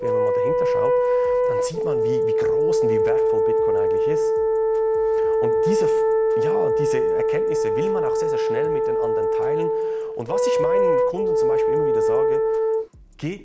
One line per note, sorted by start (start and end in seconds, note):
0.00 1.71 B4
1.74 10.27 A4
10.27 11.13 B4
11.15 12.86 A4